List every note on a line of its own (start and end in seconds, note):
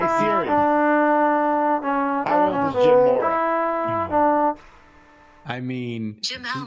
0.00 0.46 E4
0.46 1.81 D4
1.81 2.27 C#4
2.28 2.51 D4
2.51 2.73 C#4
2.73 3.19 B3
3.21 4.10 E4
4.10 4.55 D4